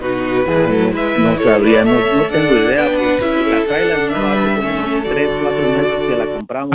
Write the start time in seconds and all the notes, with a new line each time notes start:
0.00 B2 D#4 F#4 B4
0.44 E3 E4 G#4
0.68 F#3 A4
0.92 G#3 B4 E5
1.17 E3
1.37 A3 A4 C#5
1.60 B4 D5
1.84 A4 C#5 E5
2.29 D4 D5 F#5
2.75 B3 D4 B4 G5
2.97 F#5
3.19 C#4 E4 E5
3.44 A4
3.65 D4 F#5
4.08 B4 E5
4.15 G3
4.61 A3 C#4 A4
5.03 D3 F#4 D5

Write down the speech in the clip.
Ah, no, no sabría, no, no tengo idea. Pues la traila es nueva, hace como unos 3, 4 meses que la compramos.